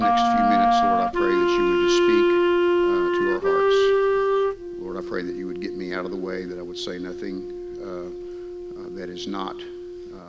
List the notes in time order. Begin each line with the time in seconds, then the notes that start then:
0.00 A#3
1.13 F4
3.41 G4
4.53 F4